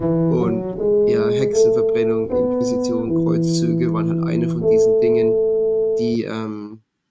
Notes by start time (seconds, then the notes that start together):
0.00 E3
0.39 F#3
0.78 G#3
1.52 A3
2.30 B3
3.06 E3
4.61 A3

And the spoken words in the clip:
Und ja, Hexenverbrennung, Inquisition, Kreuzzüge waren halt eine von diesen Dingen, die ähm,